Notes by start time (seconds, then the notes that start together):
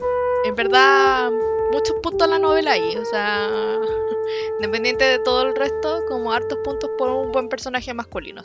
0.00 B4
0.59 G4
1.15 A4
2.09 G4
2.65 A4
2.94 A#4
3.24 A4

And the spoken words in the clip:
en verdad, muchos puntos a la novela ahí. O sea, independiente de todo el resto, como hartos puntos por un buen personaje masculino.